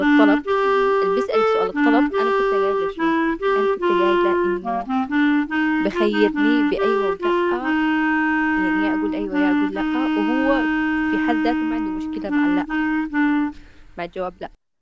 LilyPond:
\new Staff \with { instrumentName = "clarinet" } { \time 4/4 \tempo 4 = 142 d'4 g'2 a'4 | d'4 g'2 e'4 | g'4 f'2 ais8 c'8 | d'4 dis'4 f'8 dis'8 d'4 |
g'4 f'4 dis'2~ | dis'2 d'4 dis'4~ | dis'1~ | dis'4 d'4 dis'4 d'4 | }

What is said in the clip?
الطلب اللي بيسألك سؤال الطلب أنا كنت قايلة شنو؟ أنا كنت قايلة إنه بخيرني بأيوة ولا يعني يا أقول أيوة يا أقول لأ وهو في حد ذاته ما عنده مشكلة مع لأ مع الجواب لأ.